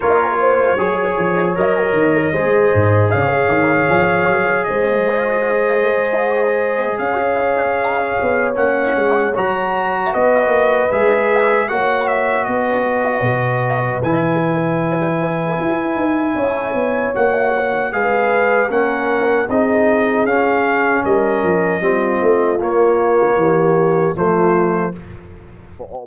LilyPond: <<
  \new Staff \with { instrumentName = "trumpet" } { \time 4/4 \tempo 4 = 77 cis''2 dis''2 | f''2 dis''2~ | dis''4 f''2 fis''4 | ais''4 dis''4 e''4 fis''8 e''8 |
dis''2 gis''2~ | gis''2 fis''4 f''4 | fis''4 dis''4 f''4 dis''4~ | dis''4 cis''2 c''4 | }
  \new Staff \with { instrumentName = "horn" } { \time 4/4 ais'8 c''8 cis''2 c''4 | cis''2 c''2~ | c''4 cis''2.~ | cis''4 b'2 cis''4 |
b'1~ | b'4 cis''2 b'4 | ais'4 gis'2 ais'4 | f'2 g'4 f'4 | }
  \new Staff \with { instrumentName = "trombone" } { \time 4/4 f'4 gis'4 ais'4 gis'4~ | gis'1~ | gis'2. cis'4 | fis'2 gis'4 fis'4~ |
fis'2 e'2~ | e'2 fis'4 gis'4 | cis'4 dis'4 cis'2 | c'4 ais2 a4 | }
  \new Staff \with { instrumentName = "tuba" } { \time 4/4 ais4 fis8 f8 fis8 dis8 gis8 gis,8 | cis8 dis8 f8 fis8 gis2~ | gis4 cis'4. b8 ais8 gis8 | fis4 b8 ais8 gis4 ais4 |
b4 b,4 e2 | e'8 dis'8 cis'8 b8 ais4 gis4 | ais4 c'4 cis'4 g8 f8 | g8 a8 ais4 e4 f4 | }
>>